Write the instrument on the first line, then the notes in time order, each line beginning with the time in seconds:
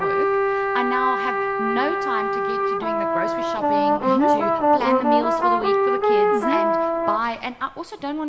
trombone
0.00 G4
2.81 E4
3.60 D4
4.01 C4
4.20 D4
4.40 E4
4.60 D4
4.82 C4
5.03 D4
5.22 E4
5.41 F4
5.62 G4
6.01 G#4
6.41 E4